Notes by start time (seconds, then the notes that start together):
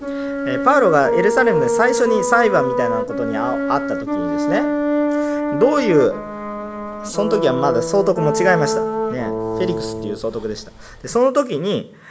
0.00 C#4
1.03 A#3
2.03 B3
3.07 C#4
4.05 D4
6.09 G#3
7.12 E3
8.14 A3
9.16 A2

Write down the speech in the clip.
パウロがエルサレムで最初に裁判みたいなことにあった時にですね。どういうその時はまだ総督も違いました。ね。フェリクスっていう総督でした。でその時に、